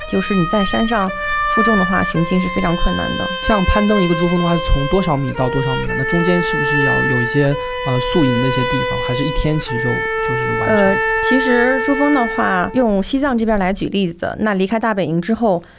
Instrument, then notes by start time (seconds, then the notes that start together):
oboe
0.00 D#5
1.07 D5
2.14 C5
5.34 A#4
5.86 A4
7.50 B4
9.66 A4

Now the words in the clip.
就是你在山上负重的话，行进是非常困难的。像攀登一个珠峰的话，是从多少米到多少米呢？那中间是不是要有一些呃宿营的一些地方，还是一天其实就就是完成？呃，其实珠峰的话，用西藏这边来举例子，那离开大本营之后，